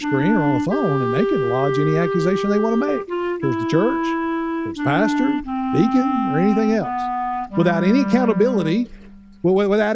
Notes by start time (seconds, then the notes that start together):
0.00 D4
0.68 G4
3.07 F4
3.39 E4
4.74 D4
5.43 C4
6.79 B3
7.48 G3